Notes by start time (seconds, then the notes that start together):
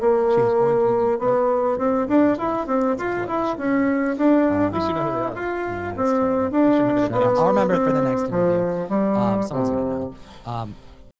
0.00 A#3
1.19 B3
1.78 C4
2.08 D4
2.37 E4
2.67 C4
2.98 F4
3.27 E4
3.57 C#4
4.17 D4
4.72 E4
5.35 F4
5.96 C4
6.51 D4
7.12 B3
7.70 C4
8.30 F3
8.88 G3
9.50 C3